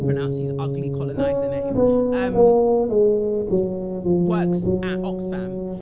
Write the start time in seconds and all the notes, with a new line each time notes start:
0.00 C#3
1.17 C#4
1.75 B3
2.34 A#3
2.88 G#3
3.50 F#3
4.04 F3
4.65 F#3